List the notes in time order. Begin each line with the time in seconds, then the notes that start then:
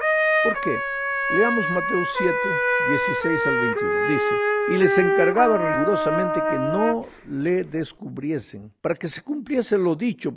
0.00 D#5
0.54 C#5
2.15 B4
3.21 A#4
3.75 G#4
4.80 G4
5.37 D#4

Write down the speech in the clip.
¿Por qué? Leamos Mateo 7, 16 al 21. Dice, y les encargaba rigurosamente que no le descubriesen, para que se cumpliese lo dicho